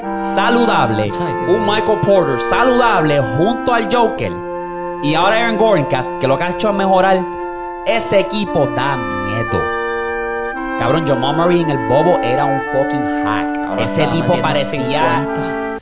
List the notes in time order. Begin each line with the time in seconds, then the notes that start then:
0.00 G3 E4 A#4 G5
1.05 F3 F4 A4 A5
2.09 A#3 D5 G5
3.17 C4 E4 C5
4.21 F3 F4 A5
7.36 F4
7.88 E4
8.45 D4 D5
8.92 C4
9.46 A#3 G5
10.52 C4 E4 C5
11.05 A#4
11.57 C#4 A4 A5
12.10 G5
12.64 D4 F#5
13.68 G3 B4 E5
14.75 A3 C#4 A4
15.27 G4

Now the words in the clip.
saludable, Ay, un. Michael Porter saludable junto al Joker y ahora Aaron Gordon, que, que lo que ha hecho es mejorar, ese equipo da miedo. Cabrón, Jamal Murray en el bobo era un fucking hack. Cabrón, ese tipo parecía... 50.